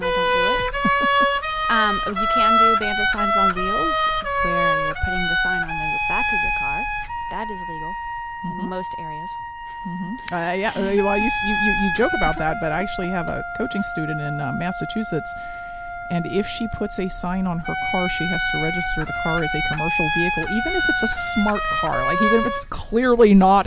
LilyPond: \new Staff \with { instrumentName = "oboe" } { \time 4/4 \tempo 4 = 85 b'4 cis''4 dis''4 e''4 | fis''8 e''8 dis''4 cis''4 fis''4 | gis''2 ais''2~ | ais''2.~ ais''8 gis''8~ |
gis''4 fis''8 f''2~ f''8~ | f''1~ | f''4 fis''2 f''8 fis''8 | gis''4 fis''4 f''8 dis''8 cis''4 | }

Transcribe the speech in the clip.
I don't do it. um, you can do bandit signs on wheels where you're putting the sign on the back of your car. That is legal Mm-hmm. in most areas. Uh, yeah, uh, well, you, you you joke about that, but I actually have a coaching student in uh, Massachusetts, and if she puts a sign on her car, she has to register the car as a commercial vehicle, even if it's a smart car, like even if it's clearly not